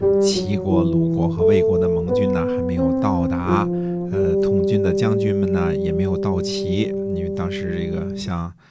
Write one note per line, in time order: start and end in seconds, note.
0.01 0.34 G3
0.34 0.68 F#3
0.68 1.37 E3
1.37 2.06 A3
2.08 2.76 B3
2.76 3.45 C4
3.47 4.11 F3
4.11 8.24 G3